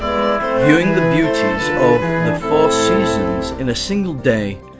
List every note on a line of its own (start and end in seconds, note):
0.00 0.41 G#3
0.00 0.39 B3
0.00 0.60 E4
0.00 0.40 D5
0.39 0.80 A3
0.39 0.79 C4
0.39 0.80 C5
0.60 0.79 F#4
0.79 1.20 E3
0.79 1.60 E4
0.79 1.19 G#4
0.79 1.20 B4
1.21 1.60 A3
1.21 2.00 A4
1.21 1.57 C5
1.57 2.00 D3
1.57 2.01 F4
1.57 2.37 B4
2.00 2.40 E3
2.00 2.22 E4
2.00 2.40 G#4
2.22 2.40 D4
2.40 3.60 A2
2.40 3.60 C4
2.40 3.60 E4
2.40 3.60 A4